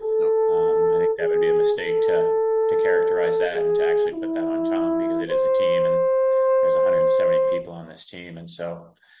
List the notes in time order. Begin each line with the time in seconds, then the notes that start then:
0.00 A4
1.18 G#4
1.77 A4
3.52 G#4
4.12 E4
5.27 C5